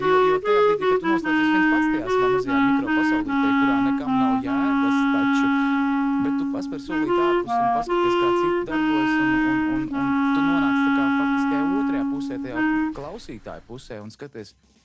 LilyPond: \new Staff \with { instrumentName = "clarinet" } { \time 4/4 \tempo 4 = 149 fis'4 gis'4 fis'8 e'8 dis'4~ | dis'4 fis'4 cis'4 dis'4 | cis'2 c'4 cis'4~ | cis'1~ |
cis'4 dis'8 f'4 ais4 f'8~ | f'4. dis'2~ dis'8~ | dis'8 cis'2.~ cis'8~ | cis'2. dis'4 | }